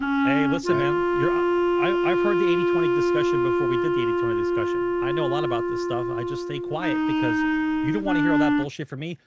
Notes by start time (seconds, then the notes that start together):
0.00 C#4
0.63 F4
6.79 D#4
8.04 D4